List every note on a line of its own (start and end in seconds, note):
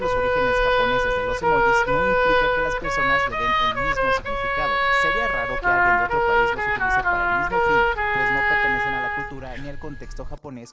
0.00 1.41 B4
1.42 1.86 A#4
1.86 2.80 B4
2.83 3.30 C#5
3.31 3.75 D#5
3.75 3.95 C#5
3.95 4.18 C5
4.24 5.62 C#5
5.62 6.09 F4
6.09 6.56 A#4
6.56 6.79 G#4
6.79 7.02 F#4
7.03 7.50 F4
7.50 7.95 A#4
7.95 9.36 G#4